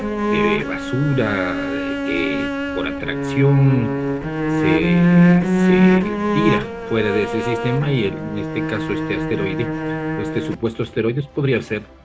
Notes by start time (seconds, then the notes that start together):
0.00 G#3
0.62 C#4
3.01 C#3
4.22 D#3
4.82 F3
5.43 F#3
6.02 G#3
6.62 A#3
7.82 D#3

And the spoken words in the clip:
de basura que por atracción se, tira fuera de ese sistema y en este caso este asteroide, este supuesto asteroide podría ser